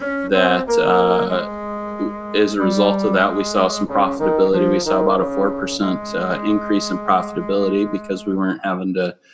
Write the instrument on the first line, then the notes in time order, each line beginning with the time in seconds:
bassoon
0.00 C#4
0.33 C4
0.66 A#3
1.28 G#3
2.58 G3
3.21 G#3
3.87 C#3
4.18 D#3
4.52 F3
4.84 D#3
5.16 C#3
5.79 G#3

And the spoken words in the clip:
that uh, as a result of that, we saw some profitability. We saw about a 4% uh, increase in profitability because we weren't having to